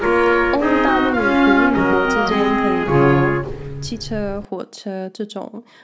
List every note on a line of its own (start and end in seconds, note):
0.00 0.59 A#3
0.00 0.57 F4
0.00 0.57 A#4
0.00 0.57 C#5
0.58 1.17 C4
0.58 1.16 D#4
0.58 0.87 G#4
0.58 1.12 D#5
0.87 1.15 F#4
1.12 2.02 C#4
1.12 1.74 C#4
1.12 1.72 F4
1.12 1.69 F5
1.73 2.30 F#3
1.73 2.30 A#4
1.73 2.86 D#5
2.02 2.14 C4
2.14 2.29 A#3
2.29 2.87 G#3
2.29 2.86 C4
2.29 3.44 G#4
2.86 3.45 C#3
2.86 3.44 F4
2.86 3.43 C#5